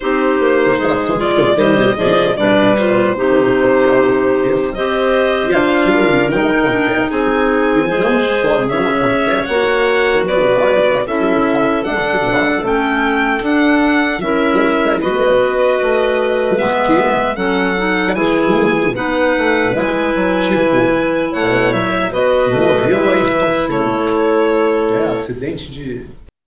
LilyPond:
<<
  \new Staff \with { instrumentName = "violin" } { \time 4/4 \tempo 4 = 76 c''4. d''8 dis''4 d''8 c''8~ | c''2 dis''4 f''4 | g''4 gis''2 e''4 | fis''4 d''4 e''4 fis''4 |
g''4 fis''4 e''4 dis''4~ | dis''4 e''4 fis''4 gis''4 | fis''4 gis''2 fis''8 e''8 | dis''4 e''4 cis''2 | }
  \new Staff \with { instrumentName = "clarinet" } { \time 4/4 g'4 gis'4 c''8 d''8 b'4 | g'2 c''4. ais'8~ | ais'4 gis'4 c''4 cis''4~ | cis''4 b'4 a'2~ |
a'2 ais'4 b'4~ | b'2 a'4 gis'4 | b'2. cis''4 | b'2 a'2 | }
  \new Staff \with { instrumentName = "clarinet" } { \time 4/4 dis'4. f'8 g'8 gis'8 d'8 f'8 | dis'2 g'4 f'4 | dis'8 d'16 dis'4~ dis'16 gis'2 | fis'2 e'4 d'4 |
cis'4 d'4 e'4 fis'4~ | fis'4 b4 cis'8 dis'8 e'4 | dis'4 e'2. | fis'4 e'2. | }
  \new Staff \with { instrumentName = "bassoon" } { \time 4/4 c'8 ais8 gis4 g8 f8 g4 | c2 c'4 d'4 | dis'4 c'4 gis4 cis'4 | ais4 b4 cis'4 d'4 |
a4 d'4 cis'4 b4 | a4 gis4 fis4 e4 | b8 a8 gis8 fis8 e4 a8 fis8 | b8 a8 gis8 e8 a2 | }
>>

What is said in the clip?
Frustração porque eu tenho um desejo, eu quero conquistar alguma coisa, eu quero que algo aconteça, e aquilo não acontece, e não só não acontece, como eu olho para aquilo e falo, pô, mas que droga! Que porcaria! Por quê? Que absurdo! Né? Tipo, é, morreu Ayrton Senna, né? acidente de,